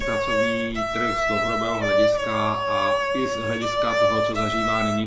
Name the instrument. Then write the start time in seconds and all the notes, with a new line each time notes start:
violin
0.00 C#5
0.75 E5
1.81 D5
2.17 C#5
3.60 D5
4.35 E5